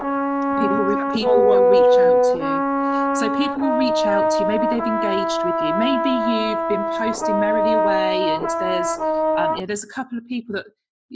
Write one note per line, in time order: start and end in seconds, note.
0.00 1.19 C#4
1.19 2.38 B3
2.38 3.58 C#4
3.59 4.78 D#4
4.78 7.18 E4
7.20 8.40 D#4
8.43 8.98 E4
8.98 9.58 D#4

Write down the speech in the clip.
People, people will reach out to you. So people will reach out to you. Maybe they've engaged with you. Maybe you've been posting merrily away, and there's, um, you know, there's a couple of people that